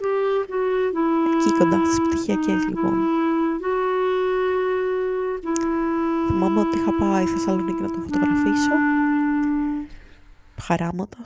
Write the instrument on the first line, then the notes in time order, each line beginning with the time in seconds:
clarinet
0.00 G4
0.48 F#4
0.92 E4
2.25 D#4
2.73 E4
3.59 F#4
5.43 E4
8.08 D4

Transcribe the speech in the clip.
Εκεί κοντά στις πτυχιακές λοιπόν. Θυμάμαι ότι είχα πάει στη Θεσσαλονίκη να τον φωτογραφίσω. Χαράματα